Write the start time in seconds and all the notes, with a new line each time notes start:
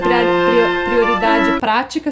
0.00 F3 F4 C5 A5
0.80 F4
1.01 D5
1.19 C#4 E4 E5